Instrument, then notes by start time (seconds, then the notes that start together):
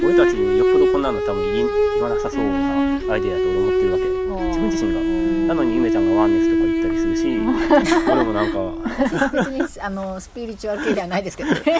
viola
0.00 F4
0.34 F#4
1.02 G#4
2.32 C#4
3.00 F#4
4.38 E4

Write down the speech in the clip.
俺たちによっぽどこんなの多分言わなさそうなアイデアだと俺思ってるわけ。自分自身が。うん。なのにゆめちゃんがワンネスとか言ったりするし、俺もなんか、別にあのスピリチュアル系ではないですけどね。